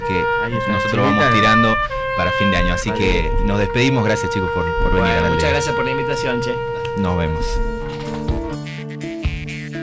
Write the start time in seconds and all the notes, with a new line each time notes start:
0.00 A#4
0.51 C5
0.95 D5
1.89 C5
2.85 A#4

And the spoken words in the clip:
que nosotros Chivita. vamos tirando para fin de año. Así Vale. que nos despedimos, gracias chicos por, por venir Bueno, a la muchas aldea. gracias por la invitación, che. Nos vemos.